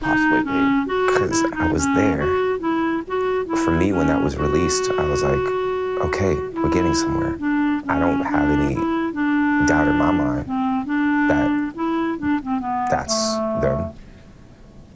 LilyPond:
\new Staff \with { instrumentName = "clarinet" } { \time 4/4 \tempo 4 = 138 dis'4 cis'4 fis'4 e'8 dis'8 | cis'4 fis'4 e'4 fis'4 | e'4 cis'4 fis'2~ | fis'2. e'4~ |
e'4 d'4 cis'4 d'4 | e'4 d'2. | c'4 d'2 e'4 | d'8 c'8 b4 a2 | }